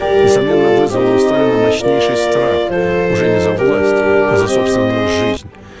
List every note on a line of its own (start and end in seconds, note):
0.00 0.90 G3
0.00 0.44 G4
0.00 0.42 A#4
0.00 0.90 D5
0.47 0.90 F4
0.47 0.89 A4
0.89 1.79 C4
0.89 1.79 D#4
0.89 1.34 G4
0.89 1.81 D#5
1.35 1.79 A4
1.79 2.68 A#3
1.79 3.13 F4
1.79 2.68 A#4
1.79 2.70 D5
2.68 3.58 F3
2.68 3.57 A4
2.68 3.58 C5
3.16 3.61 D#4
3.57 4.47 G3
3.57 4.48 D4
3.57 4.90 G4
3.57 4.46 A#4
4.46 5.37 C4
4.46 4.93 C4
4.46 5.36 D#5
4.90 5.37 G#4
4.90 5.35 C5